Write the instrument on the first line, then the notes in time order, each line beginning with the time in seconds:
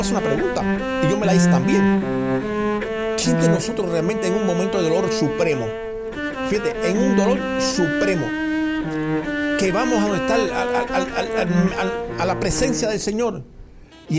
cello
0.00 G3
0.18 A3
0.40 B3
0.59 G3
0.79 C4
1.22 F3
1.61 G3
2.01 C3
2.41 G#3
2.84 A3
3.23 E3
3.60 A3
6.15 D4
6.34 C4
6.55 A#3
6.74 A3
6.96 G3
7.38 C4
7.75 D4
8.14 D#4
8.84 D#3
9.24 D4
9.66 D#4
10.09 C4
10.48 B3
10.88 C4
11.09 A#3
11.27 A3
11.48 F3
11.69 A#3
12.08 A#2
12.48 D#3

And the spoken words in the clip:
a hacer una pregunta, y yo me la hice también. ¿Quién de nosotros realmente en un momento de dolor supremo, fíjate, en un dolor supremo, que vamos a estar a la presencia del Señor y